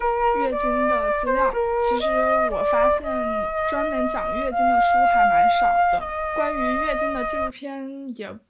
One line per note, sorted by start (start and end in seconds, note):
0.00 0.49 A#4
0.51 1.26 D5
1.26 1.51 C5
1.52 2.00 A#4
2.00 2.50 D#5
2.50 3.00 D5
3.02 4.50 D#5
4.50 5.99 F5
5.99 7.49 D#5